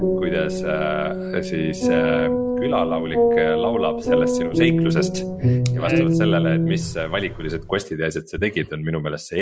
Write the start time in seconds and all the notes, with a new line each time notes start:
0.00 F#3
1.80 B3
3.14 A#3
4.06 B3
4.53 E3
4.96 F#3
5.42 B2
5.87 E3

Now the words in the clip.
kuidas äh, siis äh, külalaulik äh, laulab sellest sinu seiklusest. ja vastavalt sellele, et mis valikulised quest'id ja asjad sa tegid, on minu meelest see